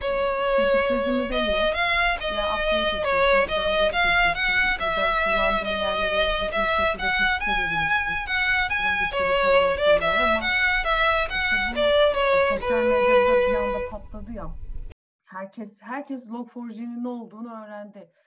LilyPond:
\new Staff \with { instrumentName = "violin" } { \time 4/4 \tempo 4 = 138 cis''2. dis''4 | f''4 dis''2 cis''4 | dis''4 f''4 fis''4 e''4~ | e''4 dis''2 e''4 |
fis''4 gis''2 fis''4 | gis''4 cis''4. d''8 e''4 | fis''4 e''4 fis''4 d''4 | cis''4 b'2. | }